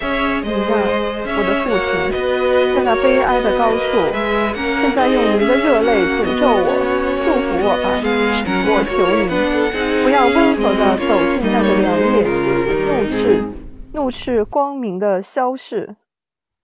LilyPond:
<<
  \new Staff \with { instrumentName = "violin" } { \time 4/4 \tempo 4 = 142 e''4 dis''2 e''4 | fis''4 dis''4.~ dis''16 cis''4 dis''16~ | dis''4.~ dis''16 e''4 fis''4 dis''16~ | dis''8. e''4 fis''4 dis''4 cis''16~ |
cis''2 dis''4 f''4 | fis''4 cis''4 fis''2 | f''4 dis''4 cis''4 dis''8 cis''8 | c''4 ais'2 gis'4 | }
  \new Staff \with { instrumentName = "violin" } { \time 4/4 cis''4 c''2 cis''4~ | cis''4 b'4.~ b'16 cis''4 b'16~ | b'2~ b'8. ais'4 gis'16~ | gis'4.~ gis'16 fis'2~ fis'16~ |
fis'2. gis'4 | ais'8 b'8 cis''4 b'8 a'8 gis'4~ | gis'4. fis'8 f'4 dis'4~ | dis'4 f'4 dis'2 | }
  \new Staff \with { instrumentName = "viola" } { \time 4/4 gis'1 | fis'1~ | fis'4.~ fis'16 gis'4 cis'4 dis'16~ | dis'8. cis'2 b4 cis'16~ |
cis'2 b2 | cis'4 fis'8 e'8 d'4 dis'4 | cis'4 c'4 cis'4 ais4 | gis4. g16 f16 g4 c'4 | }
  \new Staff \with { instrumentName = "cello" } { \time 4/4 cis'4 gis2 cis'4 | ais4 b4.~ b16 ais4 b16~ | b8. ais4 gis4 ais4 c'16~ | c'8. cis'4 ais4 b4~ b16~ |
b4 ais4 b4 gis4 | fis8 gis8 ais4 b4 c'4 | cis'4 gis4 ais4 g4 | gis4 cis4 dis4 gis,4 | }
>>